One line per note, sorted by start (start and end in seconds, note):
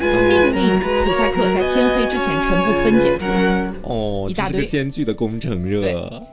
0.00 0.54 G#3
0.00 0.54 F4
0.00 0.54 B4
0.00 0.52 G#5
0.52 0.81 F#3
0.52 2.67 F#4
0.52 0.80 A#4
0.52 1.58 A#5
0.82 1.06 G#3
0.82 1.06 B4
1.06 1.33 A#3
1.06 1.33 C#5
1.34 1.58 F#3
1.34 1.59 A#4
1.58 2.11 B3
1.58 2.12 D#5
1.58 3.19 G#5
2.13 2.64 C#4
2.13 2.92 C#5
2.64 3.17 C#3
2.64 3.20 F4
2.92 3.19 B4
3.19 3.73 F#3
3.19 3.75 C#4
3.19 3.72 A#4
3.19 3.73 F#5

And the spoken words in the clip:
命令普赛克在天黑之前全部分拣出来。哦，一大堆艰巨的工程热。